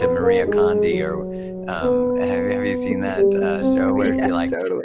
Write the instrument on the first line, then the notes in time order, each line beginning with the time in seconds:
tuba
0.00 B3
0.22 A#3
0.46 G#3
0.90 F#3
1.81 B3
3.15 G3
3.61 C4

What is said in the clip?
to Maria Kondo or um, have, have, you seen that uh, show where yeah, he like totally.